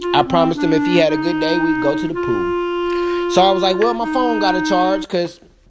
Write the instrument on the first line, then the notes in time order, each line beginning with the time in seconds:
clarinet
0.00 F4
0.25 C4
0.53 D4
1.05 D#4
2.12 F4
3.99 D#4